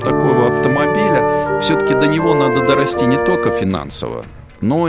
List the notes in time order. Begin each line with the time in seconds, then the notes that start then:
0.00 D3 A3 F#4 D5
0.73 F#3 D4 A4
1.45 G3 G4 A#4
1.84 D#4
2.16 A3 D4 F4 C5
2.56 C4
2.92 A#3 D5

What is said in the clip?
такого автомобиля, все-таки до него надо дорасти не только финансово, но